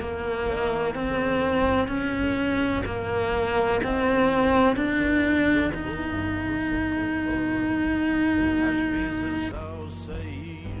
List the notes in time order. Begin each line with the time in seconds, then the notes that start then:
0.00 A#3
0.94 C4
1.87 C#4
2.85 A#3
3.83 C4
4.76 D4
5.74 D#4